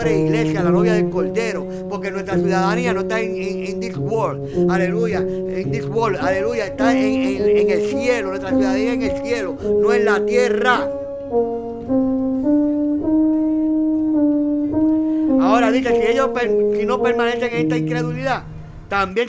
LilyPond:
\new Staff \with { instrumentName = "tuba" } { \time 4/4 \tempo 4 = 106 dis4 f4 fis2 | f4 fis2 cis4 | f4 fis4 cis4 cis'4 | c'4 gis4 cis'4 c'4 |
cis'4 gis2 cis'4 | ais4 c'4 d'4 dis'4~ | dis'4 d'4 dis'4 c'4 | ais4 gis4 ais4 dis4 | }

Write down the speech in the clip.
eres iglesia, la novia del Cordero. Porque nuestra ciudadanía no está en, this world, aleluya, en this world, aleluya, está en, en el cielo, nuestra ciudadanía en el cielo, no en la tierra. Ahora dice, si ellos si no permanecen en esta incredulidad, también